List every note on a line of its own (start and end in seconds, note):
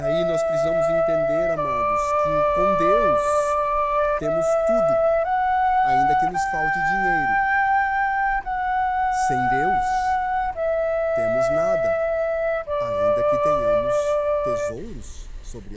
0.00 1.56 E5
1.56 4.19 D5
4.21 5.24 E5
5.24 6.29 F#5
6.33 8.43 G5
8.43 10.54 F#5
10.55 12.65 E5
12.66 14.76 D5